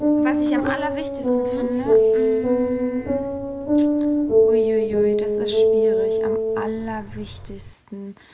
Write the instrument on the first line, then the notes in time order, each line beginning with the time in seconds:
tuba
0.00 D4
0.63 C#4
1.23 B3
1.85 A3
2.43 B3
3.06 C#4
3.67 D4
4.29 A3
4.91 G#3
5.51 A3